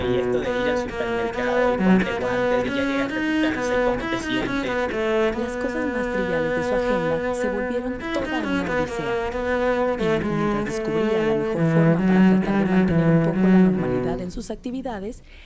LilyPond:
\new Staff \with { instrumentName = "cello" } { \time 4/4 \tempo 4 = 135 b,4 b4 ais4 b4 | fis8 ais8 b4 cis'4 dis'4 | b4 e'8 dis'8 cis'8 b8 a4 | b1~ |
b2 e'8 dis'8 cis'8 b8 | ais4 b4. a8 gis4 | a2 e4 fis4 | g8 fis8 e4 fis4 b,4 | }